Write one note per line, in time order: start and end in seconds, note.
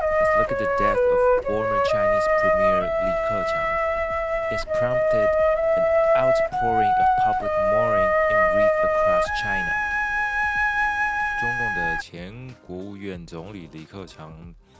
0.00 0.46 D#5
0.47 0.94 C#5
0.94 1.40 B4
1.43 1.88 C#5
1.88 2.80 D#5
2.80 4.64 E5
4.66 5.55 D#5
5.55 6.47 E5
6.50 7.41 F#5
7.41 9.24 D#5
9.24 12.01 G#5